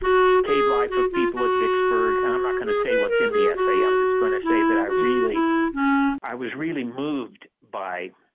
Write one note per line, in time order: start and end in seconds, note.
0.01 0.44 F#4
0.44 0.88 G#4
0.88 1.10 F#4
1.10 1.33 F4
1.33 2.63 F#4
2.63 2.85 G#4
2.87 3.08 B4
3.08 3.30 A#4
3.30 3.53 G#4
3.54 4.41 F#4
4.41 4.85 E4
4.85 5.29 F#4
5.31 5.71 E4
5.71 6.15 C#4